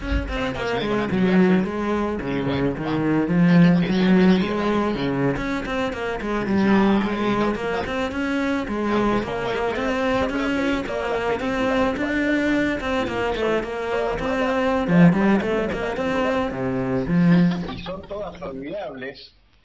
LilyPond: \new Staff \with { instrumentName = "cello" } { \time 4/4 \tempo 4 = 109 cis'8 c'8 ais8 gis8 fis4 gis4 | cis4 dis4 f4 fis4 | gis4 cis8. cis'8 c'8 ais8 gis8 g16~ | g8. gis4 ais8 c'8 cis'4 gis16~ |
gis8. ais4 c'4 cis'4 ais16~ | ais8. c'4 d'4. c'8 ais16~ | ais16 a8 ais4 c'4~ c'16 f8 g8 | a8 ais8 c'4 c4 f4 | }